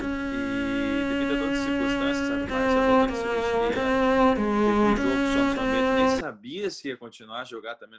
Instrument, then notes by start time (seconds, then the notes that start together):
cello
0.00 C#4
2.49 C4
3.08 A#3
3.75 C4
4.36 G#3
4.97 C#4
5.56 C4